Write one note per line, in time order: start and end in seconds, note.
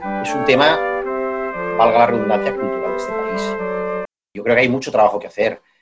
0.00 0.26 G3
0.00 0.53 D4
0.00 0.26 B4
0.00 0.50 G5
0.26 0.51 A3
0.26 0.52 C#5
0.50 1.03 B3
0.50 1.54 G4
0.50 1.03 D5
0.50 1.01 F5
1.03 1.53 C4
1.03 2.05 C5
1.03 1.52 E5
1.52 2.03 F3
1.52 2.04 A4
1.52 2.53 D5
2.03 2.54 G3
2.03 3.06 G4
2.03 2.56 B4
2.54 2.79 C4
2.54 4.05 C5
2.54 3.58 E5
2.83 3.08 B3
3.08 3.31 A3
3.08 4.05 A4
3.31 3.57 G3
3.58 4.05 F#3
3.58 4.05 D5